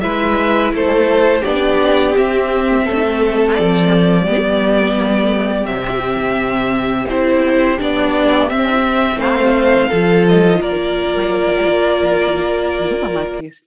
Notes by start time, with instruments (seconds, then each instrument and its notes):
0.00 cello G#3, viola E4, violin B4 E5
0.72 cello A3, violin A4 C5
1.41 cello B3, viola D4, violin G4 D5
2.14 viola C4, cello C4, violin E5
2.85 cello A3, violin A4
3.54 cello F3, violin D5
4.22 cello G3, viola B3, violin G4
5.65 cello C3, viola C4, violin E5
7.06 cello C4, viola E4, violin C5
7.78 cello B3, viola D4, violin D5
8.49 viola C4, cello C4, violin E5
9.16 cello A3, violin C5 F5
9.88 cello F3, viola F4, violin A4
10.27 violin D#5
10.60 cello A#3, violin A#4 D5